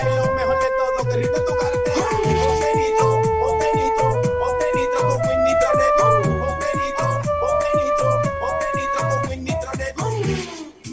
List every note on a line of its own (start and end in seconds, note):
0.00 1.03 C5
1.04 2.06 B4
2.06 4.13 A4
4.13 5.16 B4
5.17 5.68 E5
5.68 6.19 D5
6.19 7.22 C#5
7.25 8.24 D5
8.24 9.27 C#5